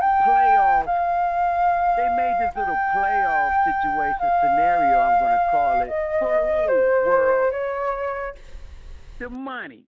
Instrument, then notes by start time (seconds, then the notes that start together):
flute
0.00 G5
0.86 F5
2.54 G5
4.19 F5
5.86 D#5
6.67 C5
7.51 C#5